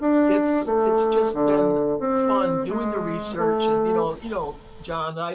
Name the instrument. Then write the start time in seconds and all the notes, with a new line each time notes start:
bassoon
0.00 D4
0.65 A3
1.33 D3
1.99 C4
2.69 G#3
3.37 A3